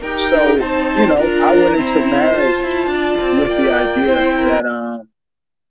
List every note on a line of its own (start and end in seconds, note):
0.00 0.59 D#4
0.00 0.32 G4
0.00 0.58 A#4
0.00 0.59 G5
0.32 0.44 D4
0.44 0.56 G4
0.56 1.17 C4
0.56 1.14 D#4
0.56 1.18 C5
0.56 1.17 A5
1.17 1.75 D4
1.17 1.75 F4
1.17 1.76 A#4
1.17 2.32 A#5
1.75 2.31 C4
1.75 2.32 E4
1.75 2.92 C5
2.31 4.05 F4
2.31 2.62 F4
2.31 3.47 A5
2.62 2.86 E4
2.86 3.15 D4
2.94 4.04 D5
3.21 3.46 C4
3.46 4.03 A#3
3.46 4.60 G5
4.04 4.60 C4
4.04 4.60 E4
4.04 4.33 C5
4.37 4.60 A#4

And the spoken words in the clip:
So, you know, I went into marriage with the idea that um